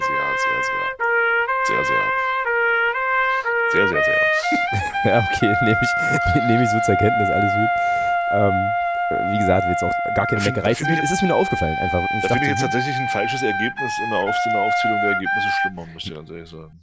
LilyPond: \new Staff \with { instrumentName = "trumpet" } { \time 4/4 \tempo 4 = 122 c''2 ais'4 c''4~ | c''4 ais'4 c''4 ais'4 | dis''4 f''8 g''16 gis''16 g''4 f''4~ | f''1~ |
f''1~ | f''2 g''2~ | g''1 | gis''4 f''2 g''4 | }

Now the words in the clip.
sehr, sehr, sehr, sehr, sehr sehr, sehr, sehr. ja, okay, nehme ich, nehm ich so zur Kenntnis, alles gut. Ähm, wie gesagt, will jetzt auch gar keine Meckerei. Es ist, mir nur aufgefallen. Einfach. Ich da finde ich jetzt hm. tatsächlich ein falsches Ergebnis in der, Auf in der Aufzählung der Ergebnisse schlimmer, muss ich ganz ehrlich sagen.